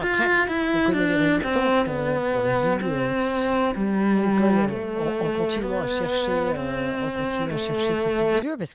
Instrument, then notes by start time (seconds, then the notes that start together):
cello
0.02 F4
0.47 E4
0.93 D4
1.43 C4
1.85 B3
2.80 C4
3.75 G3
4.68 A3
5.62 B3
6.55 C4
7.50 A3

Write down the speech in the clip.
Après, on connaît les résistances, euh, on l'a vu à l'école en, continuant à chercher en continuant à chercher ce type de lieu parce